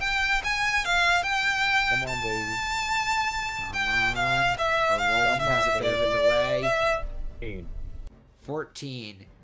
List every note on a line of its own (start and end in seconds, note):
0.00 0.41 G5
0.44 0.84 G#5
0.84 1.22 F5
1.22 2.05 G5
2.07 3.72 A5
3.73 4.14 G5
4.15 4.56 F5
4.58 4.98 E5
4.98 5.39 F5
5.39 5.80 E5
5.82 6.62 D5
6.62 7.03 E5